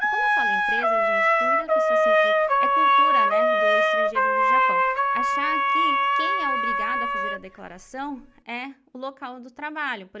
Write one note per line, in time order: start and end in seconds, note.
0.00 0.82 G#5
0.82 1.64 E5
1.67 2.48 D#5
2.48 3.30 C#5
3.30 4.12 D#5
4.15 4.95 C5
4.95 7.42 C#5